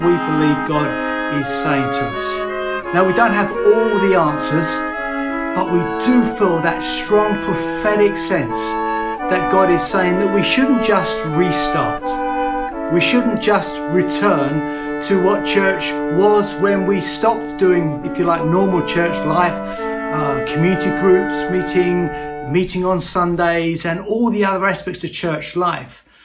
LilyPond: <<
  \new Staff \with { instrumentName = "flute" } { \time 4/4 \tempo 4 = 85 gis'4 dis''4 f''4 dis''4 | cis''2 dis''4 e''4 | fis''2 gis''2 | a''4 fis''4 e''2 |
fis''4 g''4 e''4 fis''4~ | fis''1~ | fis''2. e''4~ | e''4 fis''2. | }
  \new Staff \with { instrumentName = "oboe" } { \time 4/4 dis'4 gis'4. cis''4 c''8 | gis'4 ais'4 gis'2 | cis''4 b'2. | cis''4 d''4 a'4 cis''4 |
d''4 b'4 a'2~ | a'1~ | a'2 b'2 | a'1 | }
  \new Staff \with { instrumentName = "clarinet" } { \time 4/4 c'4 dis'4 gis'4 fis'4 | f'4 fis'4 dis'4 cis'8 e'8~ | e'4 dis'4 e'2~ | e'4 d'4 e'4 a'4~ |
a'4 d'4 e'4 d'4~ | d'1~ | d'1 | cis'4 d'2. | }
  \new Staff \with { instrumentName = "bassoon" } { \time 4/4 gis4 c'4 cis'4 gis4 | cis4 ais4 c'4 cis'4 | a4 b4 e2 | a4 b4 cis'4 a4 |
d'4 b4 cis'4 d'4~ | d'4 d2.~ | d4 d'8 cis'8 b8 a8 g4 | a4 d2. | }
>>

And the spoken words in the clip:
we believe God is saying to us. Now, we don't have all the answers but we do feel that strong prophetic sense that God is saying that we shouldn't just restart. We shouldn't just return to what church was when we stopped doing, if you like, normal church life, uh, community groups, meeting, meeting on Sundays, and all the other aspects of church life.